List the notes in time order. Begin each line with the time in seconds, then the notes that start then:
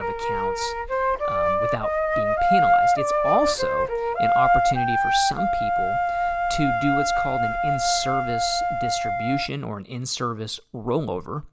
0.00 A#4
0.88 C5
1.19 D5
1.80 D#5
2.37 F5
2.96 D5
3.58 C5
3.88 A#4
4.14 F5
4.74 G5
5.36 F5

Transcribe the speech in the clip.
of accounts um, without being penalized. It's also an opportunity for some people to do what's called an in service distribution or an in service rollover.